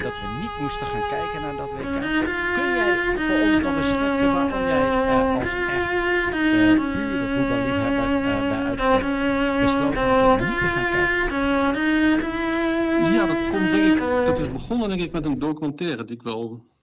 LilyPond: \new Staff \with { instrumentName = "cello" } { \time 4/4 \tempo 4 = 133 gis'1 | cis'8 dis'8 f'2 dis'4 | cis'2 c'2 | f'2 dis'4 cis'4~ |
cis'2.~ cis'8 c'8 | cis'2 c'4 f'4~ | f'4 cis'4 dis'4 e'4~ | e'2 dis'4 b4 | }